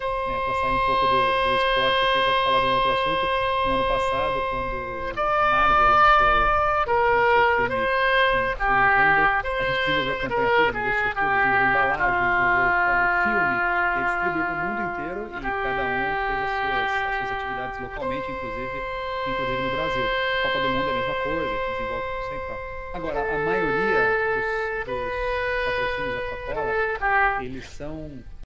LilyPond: \new Staff \with { instrumentName = "oboe" } { \time 4/4 \tempo 4 = 70 c''1~ | c''2 d''2 | ais'4 c''4 g'4 c''4 | ais'8 gis'8 g'4 f'2~ |
f'2 g'2~ | g'4 c''2.~ | c''2. a'4~ | a'4 b'2 a'8 g'8 | }